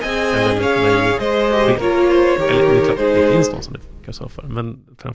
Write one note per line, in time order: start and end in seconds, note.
0.00 0.57 C4
0.00 1.50 G#4
0.00 0.59 D#5
0.00 0.59 G#5
0.57 1.15 C#4
0.57 1.19 C#5
0.57 1.19 F5
1.19 1.76 G#3
1.19 1.77 C5
1.19 1.78 D#5
1.50 1.80 G4
1.76 2.35 A#3
1.76 2.38 F4
1.76 2.06 A#4
1.76 2.95 C#5
2.09 2.39 C5
2.37 2.96 D#3
2.37 2.96 G4
2.37 2.98 A#4
2.95 3.55 G#3
2.95 3.55 D#4
2.95 3.57 G#4
2.95 3.54 C5